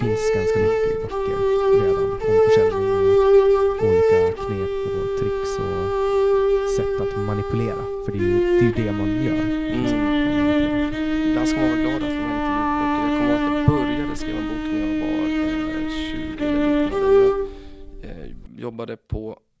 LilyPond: \new Staff \with { instrumentName = "viola" } { \time 4/4 \tempo 4 = 110 a'2 g'2 | a'4 g'2 a'4 | g'1~ | g'2. f'4 |
dis'2 d'2 | dis'2 d'2~ | d'2 dis'2~ | dis'2 d'4 g'4 | }